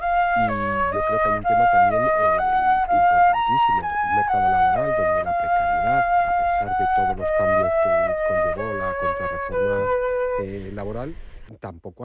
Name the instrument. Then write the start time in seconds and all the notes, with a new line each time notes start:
flute
0.00 F5
0.48 C#5
0.92 D#5
1.43 F5
1.90 D#5
2.38 F#5
2.87 F5
3.33 A#5
3.82 G#5
4.28 F#5
4.76 D#5
5.24 F5
6.65 F#5
7.19 D#5
7.63 E5
8.08 D#5
8.56 C#5
9.51 B4